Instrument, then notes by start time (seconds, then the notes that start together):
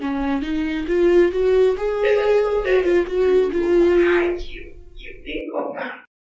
viola
0.00 C#4
0.42 D#4
0.87 F4
1.32 F#4
1.77 G#4
2.64 F#4
2.83 F4
3.06 F#4
3.51 F4